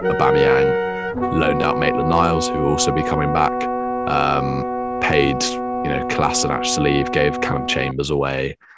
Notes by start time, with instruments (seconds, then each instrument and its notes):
0.00 tuba F#3, trombone A#4, horn A#4, trumpet F#5
1.12 tuba B3, horn B4, trumpet D#5
1.19 trombone F#4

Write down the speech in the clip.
Aubameyang loaned out Maitland Niles, who will also be coming back, um, paid, you know, Kolasinac to leave, gave Callum Chambers away.